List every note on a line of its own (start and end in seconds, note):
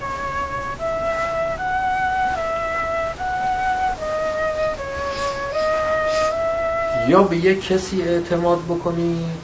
0.00 0.77 C#5
0.78 1.57 E5
1.57 2.35 F#5
2.35 3.14 E5
3.17 3.96 F#5
3.97 4.76 D#5
4.77 5.52 C#5
5.52 6.31 D#5
6.31 7.10 E5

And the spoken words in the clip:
به یک کسی اعتماد بکنی